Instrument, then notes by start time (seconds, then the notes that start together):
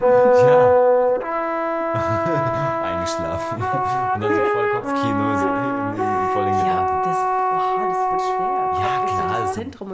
trombone
0.00 B3
1.21 E4
3.60 F#4
4.21 G#4
4.81 C#4
5.97 F#4